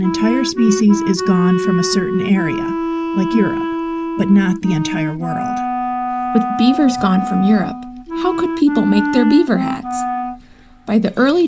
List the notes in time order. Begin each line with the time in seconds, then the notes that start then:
0.00 E4
0.53 F#4
0.86 E4
1.15 F#4
2.32 E4
4.60 D#4
5.17 B3
8.06 E4
8.63 D4
9.49 C4
9.79 B3